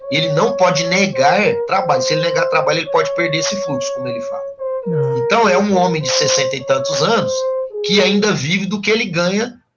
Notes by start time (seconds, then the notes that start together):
0.00 C#5
1.12 C5
1.42 A#4
1.72 C5
2.84 C#5
4.58 C5
4.83 A#4
5.40 G#4
5.72 A#4
5.99 C5
6.57 C#5
7.13 C5
7.70 G#4